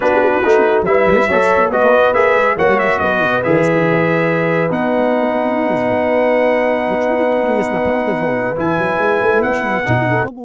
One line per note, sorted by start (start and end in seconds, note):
0.00 0.43 B3
0.00 0.42 D4
0.00 0.87 F#4
0.00 0.83 B4
0.43 0.85 A3
0.43 0.86 D#4
0.85 1.27 G3
0.85 1.29 E4
0.85 1.28 B4
0.85 1.70 E5
1.27 1.69 F#3
1.27 1.72 A4
1.27 1.71 C#5
1.69 2.12 B3
1.69 2.14 F#4
1.69 2.56 B4
1.69 2.13 D#5
2.13 2.35 A#3
2.13 2.57 G#4
2.13 2.56 E5
2.35 2.56 G#3
2.56 3.00 A#3
2.56 3.43 F#4
2.56 2.99 C#5
2.56 2.78 F#5
2.78 2.99 E5
2.99 3.43 B3
2.99 10.08 B4
2.99 3.41 D#5
3.43 4.70 E3
3.43 4.70 G#4
3.43 4.71 E5
4.70 8.56 B3
4.70 8.55 D#4
4.70 8.57 F#5
8.56 8.78 E3
8.56 9.84 E4
8.56 9.41 G#5
8.78 8.98 F#3
8.98 9.19 G#3
9.21 9.42 A3
9.41 9.86 B3
9.41 10.27 F#5
9.85 10.28 B2
9.85 10.28 D#4
10.09 10.28 A4